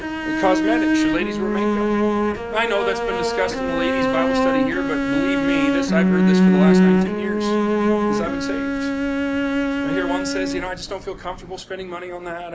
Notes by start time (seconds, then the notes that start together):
0.00 D#4
1.18 G#3
2.35 A#3
3.53 C4
4.72 C#4
5.88 F#3
7.06 G#3
8.25 C#4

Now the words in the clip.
Cosmetics. Should ladies wear makeup? I know that's been discussed in the ladies' Bible study here, but believe me, this I've heard this for the last 19 years since I've been saved. I hear one says, you know, I just don't feel comfortable spending money on that.